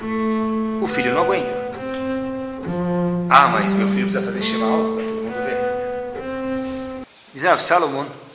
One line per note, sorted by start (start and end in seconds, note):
0.00 0.87 A3
0.87 1.75 B3
1.76 2.64 C4
2.66 3.52 F3
3.52 4.40 G3
4.40 5.29 A3
5.29 6.17 B3
6.18 7.04 C4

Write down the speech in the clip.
O filho não aguenta. Ah, mas meu filho precisa fazer Shema alto para todo mundo ver. Diz Salomão,